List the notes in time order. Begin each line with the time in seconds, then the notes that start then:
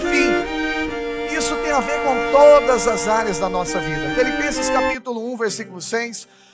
0.00 D4 F4 A#4 F5
0.45 D#4 G5
0.87 A#3 D4 F5
3.66 D#4 G5
4.10 D4
4.52 C4 C5 A5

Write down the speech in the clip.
fim. Isso tem a ver com todas as áreas da nossa vida. Filipenses capítulo 1, versículo 6,